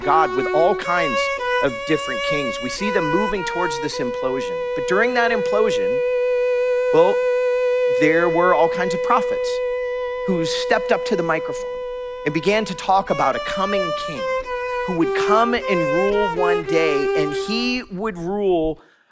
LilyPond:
\new Staff \with { instrumentName = "violin" } { \time 4/4 \tempo 4 = 108 fis'4. cis''4 b'8 cis''4~ | cis''4 b'4 ais'4 b'4~ | b'1~ | b'1~ |
b'1~ | b'2.~ b'8 cis''8 | d''4. c''8 b'4 g'4 | c''4 ais'8 gis'8 g'2 | }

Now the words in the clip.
God with all kinds of different kings. We see them moving towards this implosion. But during that implosion, well, there were all kinds of prophets who stepped up to the microphone and began to talk about a coming king who would come and rule one day and he would rule